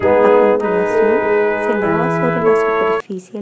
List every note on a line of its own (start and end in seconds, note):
0.00 0.89 G#3
0.00 0.59 B3
0.00 0.61 D#4
0.00 0.60 G#4
0.59 1.80 D#4
0.59 2.43 G#4
0.59 2.43 B4
0.90 1.20 A3
1.21 1.82 G#3
1.81 2.40 E3
1.81 3.00 E4
2.40 3.00 A3
2.40 3.00 A4
2.40 3.00 C#5